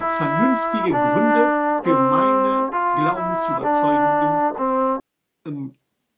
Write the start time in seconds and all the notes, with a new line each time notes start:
0.00 E4
0.92 D4
1.83 C4
2.71 F4
3.16 E4
3.63 D4
4.57 C4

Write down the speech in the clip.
vernünftige Gründe für meine Glaubensüberzeugungen ähm,